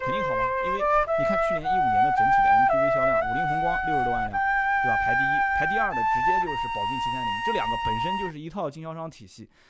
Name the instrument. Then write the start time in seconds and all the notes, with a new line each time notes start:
flute
0.00 C5
0.79 D5
1.06 E5
1.62 F#5
2.16 G5
2.69 E5
3.21 F#5
4.32 G5
5.91 A5
6.45 A#5